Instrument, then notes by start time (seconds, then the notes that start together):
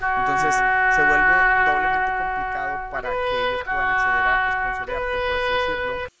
oboe
0.00 F#4
3.03 B4
3.66 F#4
4.87 B4